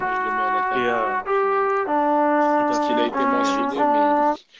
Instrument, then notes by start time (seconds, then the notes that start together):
trombone
0.00 F#4
1.25 G4
1.86 D4
3.13 C#4
3.77 D4